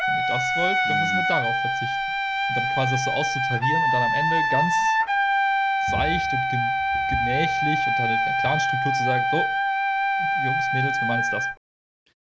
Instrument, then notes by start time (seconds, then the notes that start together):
trumpet
0.00 F#5
1.43 G5
3.61 A5
5.06 G5